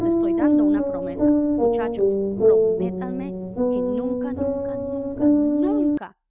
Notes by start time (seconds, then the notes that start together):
0.00 E4
0.39 D4
0.76 C#4
1.19 D4
1.58 A#3
1.97 G3
2.40 A3
2.77 F#3
3.56 B3
4.36 C#4
5.19 D4